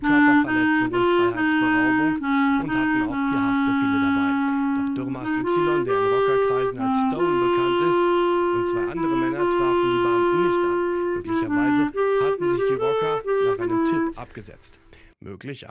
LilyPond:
\new Staff \with { instrumentName = "clarinet" } { \time 4/4 \tempo 4 = 136 d'4 dis'4 f'4 dis'4~ | dis'4 cis'4 dis'4 cis'4~ | cis'2.~ cis'8. dis'16~ | dis'16 f'4 g'2 c'8.~ |
c'16 f'2.~ f'8.~ | f'16 e'4 f'2~ f'8.~ | f'4. e'8 d'4 g'4 | f'8 g'8 a'4 g'8. f'16 e'4 | }